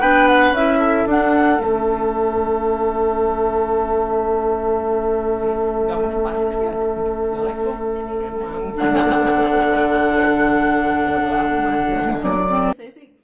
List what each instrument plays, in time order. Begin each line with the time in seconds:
0.00 bassoon B3, clarinet D4, oboe B4, flute G5
0.27 flute F#5
0.51 bassoon C#4, clarinet E4, flute E5
0.79 oboe A4
1.06 bassoon D4, clarinet D4, flute F#5
1.59 bassoon A3, clarinet C#4, flute E5
8.75 bassoon D3, clarinet D4, flute F#5
12.22 bassoon F#3, flute D5
12.49 clarinet C4